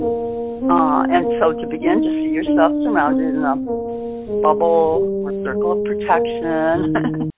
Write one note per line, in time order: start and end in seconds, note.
0.00 0.61 A#3
0.61 1.21 C4
1.21 1.81 A#3
1.81 2.42 D#4
2.45 3.06 D4
3.06 3.66 C4
3.66 4.27 A#3
4.27 4.88 G#3
4.92 5.50 G3
5.50 6.11 G#3
6.11 6.72 A#3
6.73 7.30 D#3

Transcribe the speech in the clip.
Uh, and so to begin, just see yourself surrounded in a bubble or circle of protection.